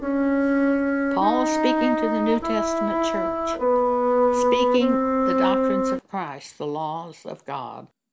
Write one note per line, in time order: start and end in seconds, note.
0.00 1.19 C#4
1.19 2.39 D#4
2.41 3.58 E4
3.58 4.78 B3
4.79 5.99 C4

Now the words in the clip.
Paul speaking to the New Testament church, speaking the doctrines of Christ, the laws of God,